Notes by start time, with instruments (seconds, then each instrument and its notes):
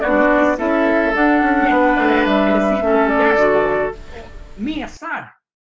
0.00 bassoon B3, clarinet D4, oboe F#4, flute D5
0.57 bassoon C#4, clarinet E4, oboe A4, flute E5
1.13 clarinet D4, bassoon D4, flute F#5
1.42 bassoon C#4
1.69 bassoon B3, oboe B4
1.97 bassoon A3
2.25 bassoon G3, flute E5
2.80 bassoon A3, clarinet C#4, oboe A4
3.08 flute D5
3.35 bassoon D3, clarinet F#4